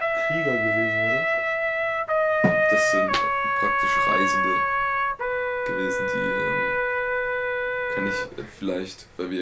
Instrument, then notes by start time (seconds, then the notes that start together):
trumpet
0.00 E5
2.07 D#5
3.08 C#5
5.19 B4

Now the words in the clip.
Krieger gewesen, oder? Das sind praktisch Reisende gewesen, die ähm, kann ich äh, vielleicht, weil wir